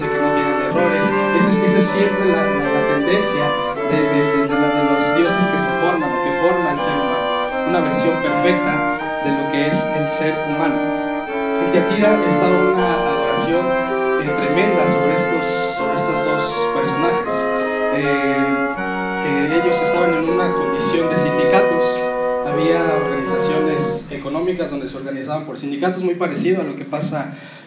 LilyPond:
<<
  \new Staff \with { instrumentName = "trumpet" } { \time 4/4 \tempo 4 = 80 a'4 b'8 c''8 d''2~ | d''4 e''4 f''4 g''4 | a''4 g''2 f''4 | g''1 |
f''4 g''2 f''4~ | f''2 cis''4 dis''4 | f''4 fis''4 f''4 cis''4 | dis''2 cis''2 | }
  \new Staff \with { instrumentName = "violin" } { \time 4/4 fis'4 g'4 a'8 b'4 c''8 | d''4 a'4 d''4. c''8~ | c''4 d''4 c''4. ais'8~ | ais'2. a'4~ |
a'4 d''4 c''8 g'8 a'4~ | a'4 c''4 ais'4 gis'4~ | gis'4 ais'4 b'4 fis'4~ | fis'2 gis'4 fis'4 | }
  \new Staff \with { instrumentName = "trombone" } { \time 4/4 d'2. g'4~ | g'8 f'8 e'4 a'4 g'4 | f'2 dis'4 f'4 | dis'2. e'4 |
f'2 e'4 c'4~ | c'4 f'4. fis'8 f'8 dis'8 | cis'2 b4 cis'4 | b2. ais4 | }
  \new Staff \with { instrumentName = "bassoon" } { \time 4/4 d4 g4. fis8 g8 a8 | b4 cis'4 d'4 e'4 | f'4 b4 c'4 d'4 | dis'2 d'4 cis'4 |
d'4 ais4 c'4 f4~ | f4 a4 ais4 c'4 | cis'4 fis4 gis4 ais4 | b2 f4 fis4 | }
>>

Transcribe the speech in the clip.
de que no tienen errores, esa es, esa es siempre la, la, tendencia de, de, de, los dioses que se forman o que forma el ser humano, una versión perfecta de lo que es el ser humano. En Teatira estaba una adoración eh, tremenda sobre estos, sobre estos dos personajes. Eh, eh, ellos estaban en una condición de sindicatos, había organizaciones económicas donde se organizaban por sindicatos, muy parecido a lo que pasa